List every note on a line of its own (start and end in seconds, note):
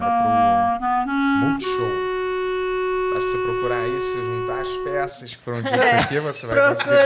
0.00 0.80 A#3
0.80 1.05 B3
1.05 1.59 C#4
1.60 5.08 F#4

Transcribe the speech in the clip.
Era pro Multishow. Basta você procurar aí, se juntar as peças que foram ditas aqui, você vai conseguir